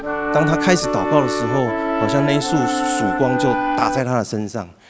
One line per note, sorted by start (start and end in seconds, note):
0.00 0.80 D3
0.00 0.80 D4
0.00 0.81 F#4
0.00 1.62 D5
0.80 1.61 D4
0.80 1.60 F#4
0.80 3.20 A4
1.62 2.42 C#4
1.62 2.44 E4
1.62 2.40 E5
2.40 3.22 C4
2.40 4.02 D4
2.40 3.20 F#5
3.20 4.02 B3
3.20 4.00 B4
3.20 4.02 G5